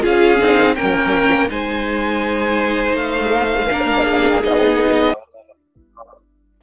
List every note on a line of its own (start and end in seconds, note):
0.00 0.40 C#4
0.00 0.37 F4
0.00 0.75 G#4
0.00 0.75 F5
0.38 0.76 C4
0.38 0.75 D#4
0.75 1.49 A#3
0.75 1.48 C#4
0.75 1.49 A#4
0.75 1.48 G5
1.48 2.93 G#3
1.48 3.68 D#4
1.48 3.70 C5
1.48 2.96 G#5
2.93 3.66 A3
2.93 4.42 F5
3.69 4.43 A#3
3.69 4.42 D4
3.69 4.04 A#4
4.04 5.13 G#4
4.43 5.14 B3
4.43 5.14 D#4
4.43 5.14 D#5